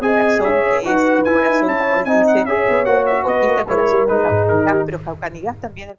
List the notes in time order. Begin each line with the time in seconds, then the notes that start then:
0.00 C4 G#4 D#5 G#5
0.43 C#4 C#5 E5
0.84 D#4 F#4 B4 F#5
1.24 E4 G#5
1.46 D#4
1.65 C#4 C#5 A5
2.04 C4 D#4 D#5 G#5
2.27 F#5
2.45 C#4 G#4 C#5 E5
2.68 B3
2.85 A#3 F#4 F#5
3.06 E5
3.23 B3 B4 D#5
3.47 A#3
3.67 G#3 E4 A#4 C#5
3.89 G3
4.08 G#3 D#4 B4
4.29 G#2 G#4
4.48 D#3 A#4
4.69 G4